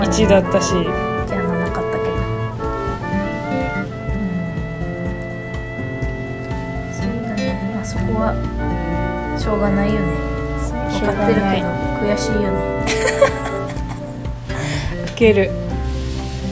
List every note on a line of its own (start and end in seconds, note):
0.00 0.44 A2
0.00 0.20 C#4
0.00 0.42 E4
0.00 0.20 A4
0.20 0.42 D4
0.20 0.41 B4
0.42 0.66 A3
0.42 0.85 E4
0.42 1.28 A4
0.42 0.84 C#5
0.66 0.84 G#3
0.84 1.27 F#3
0.84 1.28 F#4
0.84 1.27 D5
1.28 1.72 G#3
1.28 2.57 E4
1.28 1.69 B4
1.28 1.50 E5
1.51 1.70 D5
1.69 2.14 A3
1.69 2.55 A4
1.69 2.56 C#5
2.14 2.57 A2
2.57 2.74 A3
2.57 3.00 C#4
2.57 3.00 E4
2.57 3.01 A4
2.74 2.95 G3
3.00 3.21 F3
3.00 3.86 D4
3.00 12.00 A4
3.00 3.23 D5
3.21 3.42 E3
3.21 3.43 E5
3.43 3.85 D3
3.43 3.86 F5
3.85 8.57 A3
3.85 8.57 C#4
3.85 8.57 E5
8.57 8.78 D3
8.57 9.41 D4
8.57 9.42 F#5
8.78 8.99 E3
8.99 9.20 F#3
9.23 9.43 D3
9.41 10.71 A3
9.41 10.69 C#4
9.41 10.71 E5
10.70 11.13 D4
10.70 11.14 D4
10.70 11.14 F#5
11.14 11.56 C#4
11.14 11.57 E4
11.14 11.57 G5
11.56 11.77 D4
11.56 13.29 D4
11.56 12.43 F#5
11.81 11.97 C#4
11.97 12.19 B3
11.97 12.85 B4
12.20 12.41 A3
12.43 12.83 G3
12.43 13.72 E5
12.83 13.69 A3
12.83 13.49 A4
13.29 13.72 C#4
13.49 13.70 G4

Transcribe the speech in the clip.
位置だったし。毛穴なかったけど。うん。そうだね。まあそこはしょうがないよね。分かってるけど悔しいよね。受ける。